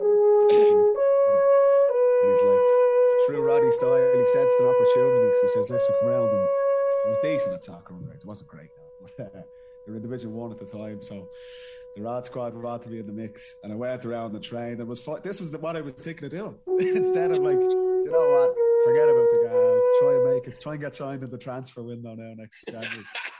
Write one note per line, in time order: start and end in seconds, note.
0.00 0.94 G#4
0.94 1.89 C#5
1.89 3.32 B4
3.33 3.77 A#4
3.77 5.68 B4
5.70 7.60 C#5
7.60 16.65 B4
16.67 18.10 F#4
18.10 18.55 B4
18.55 19.51 A#4
19.51 20.46 B4